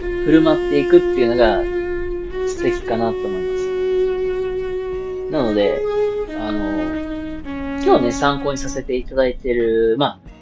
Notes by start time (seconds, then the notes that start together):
0.00 F4
2.30 F#4
2.57 F4
2.82 F#4
5.35 D#4
5.59 G#4
6.27 D#4
7.43 C#4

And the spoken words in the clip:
振る舞っていくっていうのが素敵かなと思います。なので、あの、今日ね、参考にさせていただいてる、ま